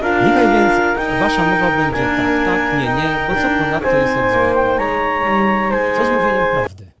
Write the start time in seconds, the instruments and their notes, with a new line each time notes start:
0.00 double bass D4, viola F4, flute A#4, clarinet F5
0.96 viola D#4, double bass D#4, clarinet G5
1.91 viola A#3, double bass D4, clarinet G#5
2.83 double bass D#4, viola D#4, clarinet G5
3.34 double bass D4
3.82 double bass C4, flute C5, clarinet G#5
4.31 double bass A#3
4.54 clarinet G5
4.78 double bass G#3, flute C#5, clarinet A#5
5.25 double bass G3
5.70 double bass G#3, flute C5, clarinet G#5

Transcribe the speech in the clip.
Niechaj więc wasza mowa będzie tak, tak, nie, nie, bo co ponadto jest od złego. Co z mówieniem prawdy?